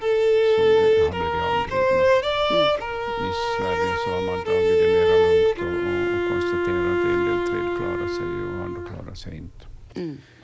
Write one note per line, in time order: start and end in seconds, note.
0.00 1.11 A4
1.12 1.67 A#4
1.70 2.22 C5
2.22 2.77 D5
2.80 4.44 A#4
4.44 5.56 A4
5.57 8.90 F4